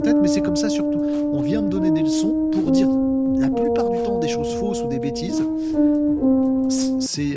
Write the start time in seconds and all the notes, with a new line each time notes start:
0.00 D4
1.75 D#4
2.66 C4
3.52 A#3
5.28 D#4
5.73 D4
6.20 C4